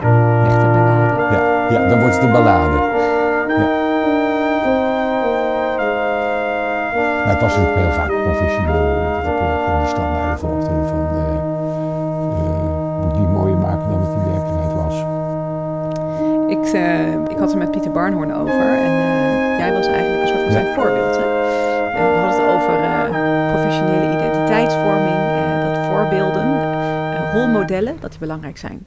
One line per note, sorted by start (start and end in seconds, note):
0.00 1.13 A#2
0.00 1.73 D4
0.00 1.16 F4
0.00 1.18 A#4
1.13 1.71 A#3
1.13 4.62 A#4
1.13 3.48 F5
1.73 2.33 C4
1.73 2.30 D#4
2.30 2.91 D4
2.30 2.87 F4
2.91 3.44 A#3
2.91 3.49 D4
3.44 4.02 D#4
3.44 6.94 D#4
3.44 5.78 G5
4.03 4.60 D4
4.63 5.21 C4
4.63 6.93 C5
5.21 5.79 A#3
5.78 6.92 G#3
5.78 8.08 F5
6.92 7.50 A#3
6.92 8.07 D4
6.92 18.46 A#4
7.50 8.06 G#3
8.06 8.63 G3
8.06 9.23 D#4
8.06 8.66 D#5
8.66 9.24 G#3
8.66 10.39 F5
9.23 10.39 A#3
9.23 10.38 D4
10.39 16.16 D#3
10.39 21.93 D#4
10.39 18.46 G5
16.16 17.31 D#4
17.35 18.50 D4
18.46 19.62 C4
18.46 19.61 C5
18.46 19.61 G#5
19.61 20.76 A#3
19.61 20.75 G4
19.61 20.77 G5
20.75 21.92 G#3
20.75 21.91 C5
20.75 23.09 F5
21.93 23.08 A#3
21.93 23.08 D4
21.93 27.71 A#4
23.08 27.70 D#3
23.08 27.71 D#4
23.08 27.72 G5